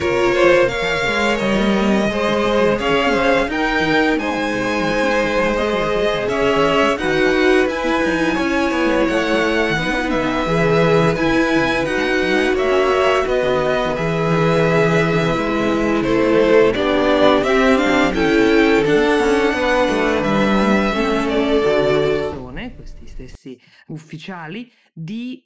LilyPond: <<
  \new Staff \with { instrumentName = "violin" } { \time 4/4 \tempo 4 = 86 cis''4 f''4 dis''2 | f''4 g''4 gis''2 | dis''4 e''4 fis''4 gis''4~ | gis''4 fis''4. e''4. |
gis''4 fis''4 e''4 dis''4 | e''2. c''4 | d''4 e''8 f''8 g''4 fis''4~ | fis''4 e''4. d''4. | }
  \new Staff \with { instrumentName = "violin" } { \time 4/4 ais'8 c''8 cis''2 c''4 | cis''8 c''8 ais'4 c''2~ | c''4 cis''4 b'2 | cis''2 b'2~ |
b'2 cis''4 b'4~ | b'2. a'4 | g'2 a'2 | b'2 a'2 | }
  \new Staff \with { instrumentName = "viola" } { \time 4/4 f'4 ais'2 gis'4~ | gis'4 dis'2. | gis'2 fis'4 e'4~ | e'2 dis'4 gis'4 |
e'4 fis'2. | gis'2 e'2 | d'4 c'8 d'8 e'4 d'4~ | d'2 cis'4 fis'4 | }
  \new Staff \with { instrumentName = "cello" } { \time 4/4 ais4. gis8 g4 gis4 | cis'4 dis'4 gis2~ | gis4 cis'4 dis'4 e'8 dis'8 | cis'8 b8 a4 b4 e4 |
e'4 dis'4 ais4 b4 | e2 gis4 a4 | b4 c'4 cis'4 d'8 cis'8 | b8 a8 g4 a4 d4 | }
>>